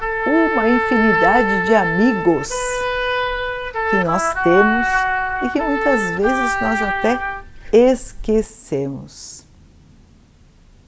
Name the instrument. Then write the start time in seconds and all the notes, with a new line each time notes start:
oboe
0.00 A4
2.49 B4
3.73 A4
4.07 E4
4.34 F#4
5.58 A4
6.22 G4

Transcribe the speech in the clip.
uma infinidade de amigos que nós temos e que muitas vezes nós até esquecemos.